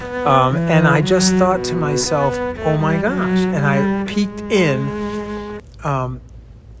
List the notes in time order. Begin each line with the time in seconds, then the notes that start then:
0.00 B3
0.51 E3
1.01 F#3
1.53 B2
2.04 B3
2.56 A3
2.79 G3
3.08 F#3
3.55 G3
4.09 G#3